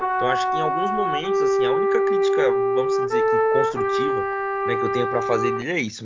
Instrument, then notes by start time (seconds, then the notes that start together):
trombone
0.00 F#4
1.23 G4
3.09 A4
3.75 G4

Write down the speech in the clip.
Então, acho que em alguns momentos, assim, a única crítica, vamos dizer que construtiva, né, que eu tenho para fazer dele é isso.